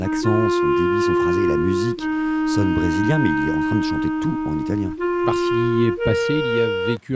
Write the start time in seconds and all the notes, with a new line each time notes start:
0.00 D#4
0.22 F4
1.96 D#4
4.97 F4
5.97 A#4